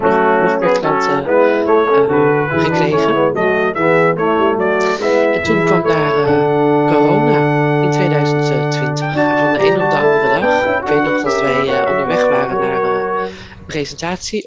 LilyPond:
<<
  \new Staff \with { instrumentName = "trumpet" } { \time 4/4 \tempo 4 = 144 fis'4. gis'8 a'4 b'4 | cis''4 b'2 cis''4 | dis''4 e''4 cis''4 d''4 | e''2 cis''4 fis''4~ |
fis''1~ | fis''4. g''8 a''4 ais''8 a''8~ | a''4 g''4 fis''4 e''4 | fis''8 e''8 d''4 cis''2 | }
  \new Staff \with { instrumentName = "horn" } { \time 4/4 cis'2 fis'4 e'4~ | e'8 a'4. gis'8 fis'8 e'4 | fis'4 gis'4 e'4 fis'4 | e'4 gis'4 a'2~ |
a'1~ | a'2 d''2~ | d''8 cis''8 b'4 a'8 b'8 ais'8 b'8 | cis''4 b'4 ais'2 | }
  \new Staff \with { instrumentName = "trombone" } { \time 4/4 a4. b8 cis'4 b4 | a8 cis'8 fis'4 e'8 d'8 cis'8 b8 | a4 b4 a2 | b4 e'2 d'4~ |
d'1~ | d'2 fis'4 g'8 fis'8 | e'4 d'8 e'8 fis'4 g'4 | fis'1 | }
  \new Staff \with { instrumentName = "tuba" } { \time 4/4 fis2. gis4 | a4 d4 e4 a8 gis8 | fis4 e4 a8 g8 fis4 | gis4 e4 a4 d4~ |
d1~ | d2 d'4 g4 | a4 b8 cis'8 d'4 cis'8 b8 | ais8 fis8 b4 fis2 | }
>>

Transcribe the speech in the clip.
nog, nog meer klanten gekregen. En toen kwam daar corona in 2020. En van de een op de andere dag. Ik weet nog dat wij onderweg waren naar een presentatie